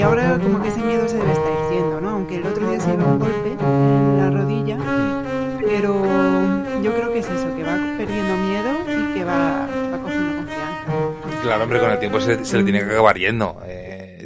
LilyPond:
\new Staff \with { instrumentName = "double bass" } { \time 4/4 \tempo 4 = 149 dis8 f8 g8 gis8 ais4 dis4~ | dis2 gis8 fis8 f8 cis8 | gis4 cis2. | cis'4 c'4 gis4 cis'4~ |
cis'8 c'8 ais4 c'4 d'4 | dis'2 d'4 cis'4 | c'4 d'4 dis'4 dis4 | dis'4 b4 c'4 g4 | }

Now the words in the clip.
ahora como que ese miedo se debe estar yendo, ¿no? Aunque el otro día se llevó un golpe en la rodilla, Mm. pero yo creo que es eso, que va perdiendo miedo y que va, va cogiendo confianza. Claro, hombre, con el tiempo se, se le tiene que acabar yendo. Eh,